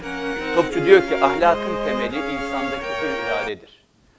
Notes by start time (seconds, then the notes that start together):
0.00 A#3 C#4 A#4 F#5
0.37 C4 D#4
0.69 C#4 F4 G#4 F5
1.06 F#4 A#4
1.40 G#3 G#4 C5 D#5
2.10 C#4 C#5 F5
2.80 A#3 A#4 G5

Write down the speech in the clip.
Topçu diyor ki ahlakın temeli insandaki hür iradedir.